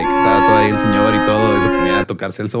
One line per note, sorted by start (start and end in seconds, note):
0.00 0.68 C#4
0.00 0.69 F4
0.00 0.70 C#5
0.00 0.67 A5
0.67 1.36 C4
0.67 1.37 D#4
0.67 1.37 D#5
0.67 2.03 G#5
1.36 2.04 C#4
1.36 2.04 F4
1.36 1.71 C#5
1.71 2.04 C5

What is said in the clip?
y que estaba todo ahí el señor y todo, y se ponía a tocar Celso